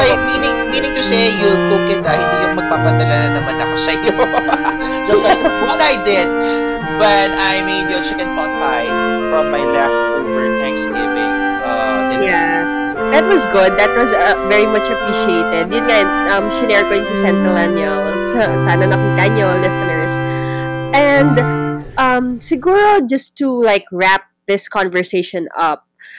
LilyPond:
<<
  \new Staff \with { instrumentName = "clarinet" } { \time 4/4 \tempo 4 = 88 c''2 d''4 dis''8. f''16~ | f''4 g''2. | f''2 g''2~ | g''4 f''8 dis''8 d''4 c''4 |
g''4 c''4 g''4 f''4~ | f''4 e''4 f''4 g''4 | e''4 d''2 c''4~ | c''2. a'4 | }
  \new Staff \with { instrumentName = "oboe" } { \time 4/4 g'4 gis'2 g'8. gis'16 | ais'2. c''4~ | c''4 ais'2. | c''2 ais'4 c''4 |
g'2. c''4 | d''4 c''2 d''4 | c''2 b'4 g'4~ | g'2. f'4 | }
  \new Staff \with { instrumentName = "clarinet" } { \time 4/4 dis'2 f'4 ais8 dis'8~ | dis'8 d'8 dis'2.~ | dis'4 d'4 dis'2~ | dis'4 f'2~ f'8 dis'8 |
d'4 c'4 d'4 a'4 | g'2 a'4 d'4 | e'8 f'8 g'8 d'8 g'8 f'8 e'4~ | e'2. d'4 | }
  \new Staff \with { instrumentName = "double bass" } { \time 4/4 c'8 ais8 gis8 g8 f4 dis4 | ais,4 dis4 dis'8 d'8 c'8 ais8 | gis4 ais4 dis4 dis'8 d'8 | c'8 ais8 a4 ais4 a4 |
b4 c'4 b4 a4 | b4 c'4 a4 b4 | c'4 g2 c4~ | c2. d4 | }
>>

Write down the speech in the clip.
try it. Meaning, meaning to say, you cook it, ah, hindi yung magpapadala na naman ako sa iyo. Just like what I did when I made your chicken pot pie from my leftover Thanksgiving uh, dinner. Yeah. That was good. That was uh, very much appreciated. Yun nga, um, shinare ko yun sa Centennials. Sana nakita nyo, listeners. Mhm. And um, siguro just to like wrap this conversation up,